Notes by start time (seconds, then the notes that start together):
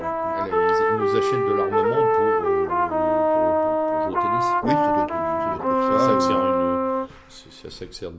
0.00 E4
0.51 A4
0.99 G4
1.72 A4
1.83 A#4
1.94 A4
2.43 G4
2.69 F4
2.90 D#4
4.14 F4
4.65 D4
5.08 E4
5.62 C4